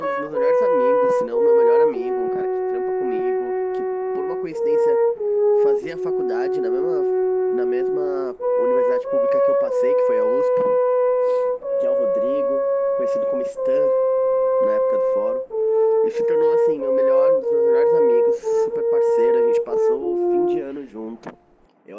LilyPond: \new Staff \with { instrumentName = "horn" } { \time 4/4 \tempo 4 = 93 cis''8 b'4. ais'4 fis'4~ | fis'2. ais'4 | gis'4 fis'2.~ | fis'4 b'4 cis''4 b'4~ |
b'2 cis''2~ | cis''4 c''2. | a'4 ais'4 c''4 ais'4~ | ais'8 a'8 ais'4. a'8 f'4 | }